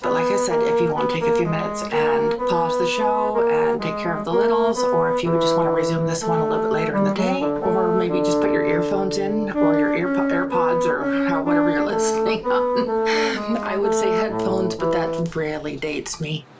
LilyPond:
\new Staff \with { instrumentName = "bassoon" } { \time 4/4 \tempo 4 = 126 b4 ais4 b8 ais8 gis4 | ais4 b2 ais4 | gis4 ais4 b4 e4~ | e4 a4. g8 fis8 d8 |
a4 d2. | d'4 cis'4 b4 cis'4 | d'4 a4 b4 a4 | gis4 a4 a,4 e4 | }